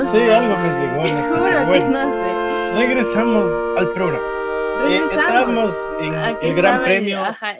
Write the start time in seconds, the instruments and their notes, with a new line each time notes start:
0.00 bassoon F3, clarinet F4, oboe A4, flute F5
0.99 bassoon A#3, clarinet D4, oboe A#4
1.98 bassoon A3, clarinet F4, oboe C5
2.95 bassoon A#3, oboe A#4, flute D5
3.94 bassoon D#3, clarinet G4, flute D#5
5.89 bassoon D#4
6.40 bassoon C#4, clarinet F4